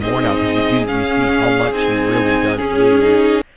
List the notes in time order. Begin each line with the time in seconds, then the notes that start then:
0.00 C4 D#4 G#4 D#5
0.86 C#4 F5
1.72 C4 D#4 G#5
2.58 C#4 G#4
3.01 D#4